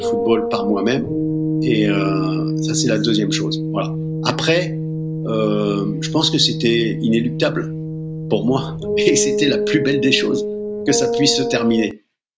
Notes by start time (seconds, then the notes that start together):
0.00 A#3
1.05 D#3
8.81 G#3
10.86 A#3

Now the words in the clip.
football par moi-même. Et ça, c'est la deuxième chose. Voilà. Après, je pense que c'était inéluctable pour moi. Et c'était la plus belle des choses que ça puisse se terminer.